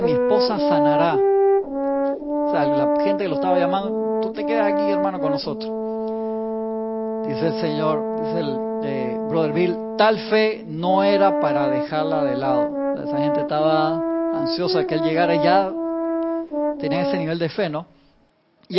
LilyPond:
\new Staff \with { instrumentName = "horn" } { \time 4/4 \tempo 4 = 111 b4 d'4 g'4 cis'4 | d'2 cis'4 a4 | d'4. cis'8 a2~ | a1~ |
a1 | d'2 cis'4 d'8 cis'8 | d'4 e'2 fis'8 e'8 | d'4 e'4. d'8 cis'4 | }